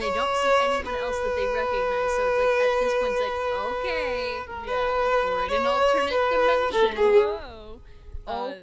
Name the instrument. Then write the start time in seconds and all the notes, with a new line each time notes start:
violin
0.00 C#5
0.85 B4
4.46 A#4
4.66 B4
5.48 C#5
6.10 B4
6.71 A4
6.96 G#4